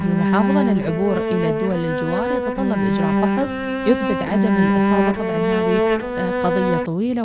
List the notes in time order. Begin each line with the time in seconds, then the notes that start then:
0.00 G3
0.86 A3
1.70 B3
2.56 G3
3.41 C4
4.29 G3
5.15 A3
6.00 B3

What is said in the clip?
في المحافظة أن العبور إلى الدول الجوار يتطلب إجراء فحص يثبت عدم الإصابة. طبعا هذه آه، قضية طويلة